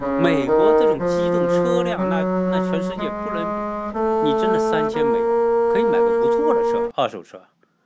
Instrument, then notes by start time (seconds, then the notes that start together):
bassoon
0.00 C#3
0.46 D#3
0.98 F3
1.96 F#3
2.96 G#3
3.93 A3
4.92 A#3